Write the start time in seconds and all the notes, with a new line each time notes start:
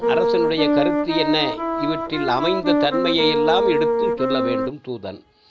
0.00 A#3
0.56 D4
1.07 D#4
1.57 E4
2.12 F4
2.37 E4
2.63 D4
2.90 C4
3.17 A#3
4.17 C4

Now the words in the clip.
அரசனுடைய கருத்து என்ன? இவற்றில் அமைந்த தன்மையை எல்லாம் எடுத்து சொல்ல வேண்டும் தூதன்